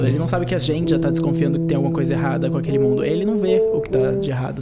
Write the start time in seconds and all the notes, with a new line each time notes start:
0.00 B2
0.83 E3
2.66 G#3
3.45 A3
3.90 G3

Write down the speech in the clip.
Uhum. Ele não sabe que a gente já tá desconfiando que tem alguma coisa errada com aquele mundo. Ele não vê o que tá de errado.